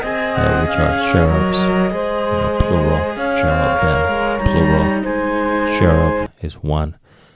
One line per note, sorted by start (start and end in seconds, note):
0.00 0.65 C4
0.00 1.27 G#4
0.00 0.94 D#5
0.00 0.34 G#5
0.34 0.65 F#5
0.66 1.28 C#4
0.66 1.28 F5
0.97 1.91 C#5
1.28 1.91 F#3
1.28 1.90 A#4
1.28 3.16 D#5
1.90 3.16 G#3
1.90 3.77 G#4
1.90 3.15 C5
3.15 3.47 C#4
3.15 5.02 C#5
3.15 4.37 F5
3.47 3.78 C4
3.77 4.08 A#3
3.77 4.39 A#4
4.08 4.39 G#3
4.37 5.03 G3
4.37 6.26 D#4
4.37 5.00 A#5
5.02 6.26 G#3
5.02 6.26 C5
5.02 6.26 G#5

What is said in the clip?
uh, which are cherubs, in a plural, cherubim, plural. Cherub is one.